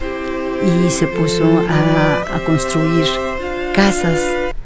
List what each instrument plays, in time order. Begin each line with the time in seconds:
0.00 cello C4, viola E4, violin G4 C5
1.11 cello F3, viola F4, violin A4
1.68 violin B4 D5
2.23 cello C4, viola G4, violin C5 E5
3.37 cello D4, viola F4, violin F5
3.99 violin B4